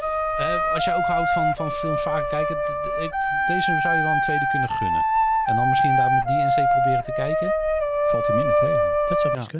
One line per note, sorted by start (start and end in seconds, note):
0.00 0.77 D#5
0.77 1.55 F5
1.57 3.11 D5
3.11 4.67 G5
4.68 5.45 A5
5.45 6.23 G5
6.24 7.02 F5
7.04 7.80 D#5
7.80 9.35 D5